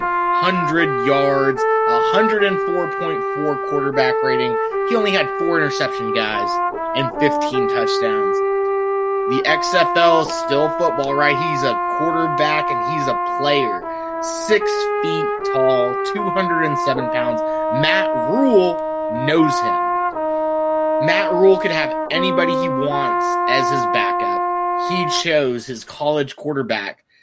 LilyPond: \new Staff \with { instrumentName = "trombone" } { \time 4/4 \tempo 4 = 76 f'4 g'4 a'4 g'4~ | g'4 a'4 g'2 | f'8 e'8 d'8 g'2~ g'8 | f'4 e'4 f'2~ |
f'4. e'4 gis'4 g'8~ | g'8 f'4 dis'2~ dis'8~ | dis'8 f'4 dis'2~ dis'8 | c'4 f'2. | }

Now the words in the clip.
100 yards, 104.4 quarterback rating. He only had four interception guys and 15 touchdowns. The XFL is still football, right? He's a quarterback and he's a player. Six feet tall, 207 pounds. Matt Rhule knows him. Matt Rhule could have anybody he wants as his backup. He chose his college quarterback,